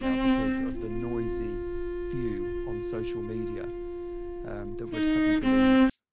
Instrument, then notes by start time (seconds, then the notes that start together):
viola
0.01 C4
0.75 F4
4.92 D#4
5.42 C4